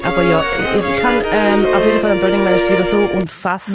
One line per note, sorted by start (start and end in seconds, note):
0.00 0.43 C#4
0.00 0.42 G#4
0.00 0.60 C#5
0.00 0.37 F5
0.37 0.63 A#3
0.37 0.63 A#4
0.37 0.77 F#5
0.60 0.81 C4
0.60 1.43 G#4
0.60 0.79 D#5
0.79 1.00 C#4
0.79 1.00 C#5
0.79 1.22 F5
1.00 1.21 D4
1.00 1.22 B4
1.22 1.63 D#4
1.22 1.62 A#4
1.22 2.02 D#5
1.43 1.83 F#4
1.63 2.02 A3
1.63 2.04 C5
1.83 3.24 F4
2.02 3.24 A#3
2.02 3.24 A#4
2.02 3.24 D5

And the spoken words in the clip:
Aber ja, ich, ich kann, ähm, auf jeden Fall am Burning Man ist es wieder so unfassbar.